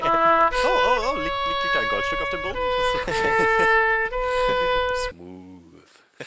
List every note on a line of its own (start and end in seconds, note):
0.00 0.51 E4
0.51 1.01 B4
1.01 2.53 C#5
2.53 3.05 B4
3.09 4.11 A4
4.11 5.11 B4